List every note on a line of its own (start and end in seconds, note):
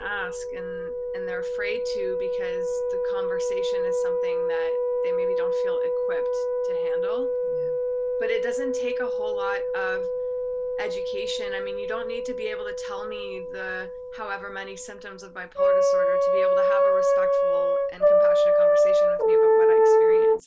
0.00 15.55 B4
15.55 17.95 C#5
17.99 19.19 D5
19.19 20.39 A4